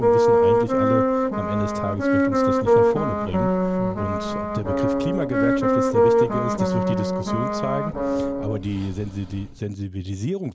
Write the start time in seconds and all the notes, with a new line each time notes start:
0.00 A#3
0.67 C4
1.30 G#3
1.97 C#4
2.30 C4
2.65 A#3
2.93 G#3
3.32 F#3
3.94 G#3
4.63 C#3
5.29 C#4
5.60 C4
5.93 A#3
6.29 G#3
6.57 F#3
7.25 G#3
7.93 C#3